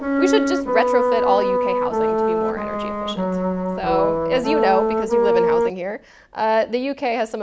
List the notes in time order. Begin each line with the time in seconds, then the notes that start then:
0.00 C#4
0.65 B3
1.90 A3
2.55 G#3
3.16 F#3
3.82 E3
4.42 A3
5.09 A#3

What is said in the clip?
we should just retrofit all UK housing to be more energy efficient. So, as you know, because you live in housing here, uh, the UK has some